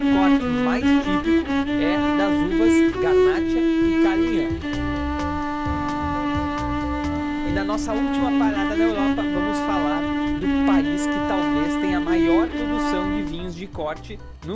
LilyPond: \new Staff \with { instrumentName = "viola" } { \time 4/4 \tempo 4 = 144 cis'4 b4 cis'8 d'8 e'8 cis'8 | d'2 e'4 fis'4 | e'2. d'4~ | d'1~ |
d'2. cis'4~ | cis'8 d'8 e'8 cis'8 d'2~ | d'4 cis'4 d'2~ | d'4 e'4 d'2 | }